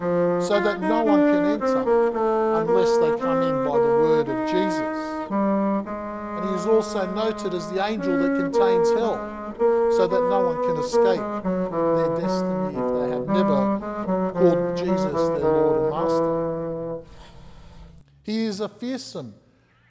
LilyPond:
\new Staff \with { instrumentName = "bassoon" } { \time 4/4 \tempo 4 = 113 f4 f'8 dis'8 d'4 c'8 ais8 | a4 ais4 c'4 ais4 | dis'2 g4 gis4~ | gis2. cis'4 |
ais4 gis4 ais4 b4~ | b8 ais8 gis8 fis8 e4 fis4 | b,4 g4 gis8 fis8 f4 | fis8 e8 dis4 e2 | }